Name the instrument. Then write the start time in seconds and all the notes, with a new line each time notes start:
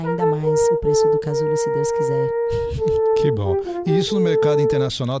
horn
0.02 A#4
0.19 A4
0.43 A#4
0.82 A4
1.23 A#4
2.77 A4
3.44 G4
3.65 F4
3.85 G4
4.07 A4